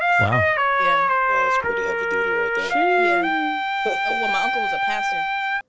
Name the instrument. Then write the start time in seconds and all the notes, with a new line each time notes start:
trumpet
0.00 F5
0.31 D#5
0.57 C#5
1.08 C5
1.63 A#4
2.69 F5
3.23 G5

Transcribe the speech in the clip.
Wow. Yeah. Yeah, that's pretty heavy duty right there. Yeah. Uh, well, my uncle was a pastor,